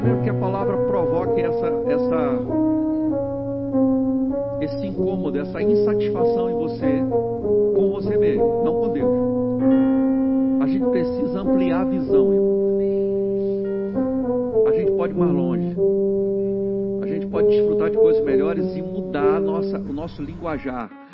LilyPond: \new Staff \with { instrumentName = "tuba" } { \time 4/4 \tempo 4 = 97 b,4 b4 ais4 b4 | dis'4 cis'4 c'4 cis'4 | fis4 gis4 ais4 c'8 ais8 | gis8 g8 gis8 ais4 b4 c'8~ |
c'4. b4 c'4 g8~ | g2~ g8 c'8 b8 a8 | g8 f4 g2~ g8 | gis4 a8 g8 fis4 g4 | }